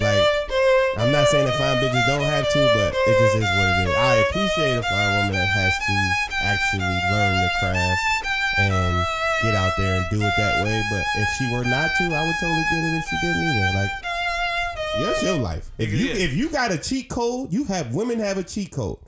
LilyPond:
\new Staff \with { instrumentName = "violin" } { \time 4/4 \tempo 4 = 124 d''4 c''4 d''4 dis''4 | f''8 dis''8 d''4 c''4 f''4 | cis''4 dis''4 f''4 g''4 | gis''4 g''4 f''2 |
a''4 g''4 e''2~ | e''4 f''4 gis''2 | g''4 gis''2 g''4~ | g''4 f''4. dis''4. | }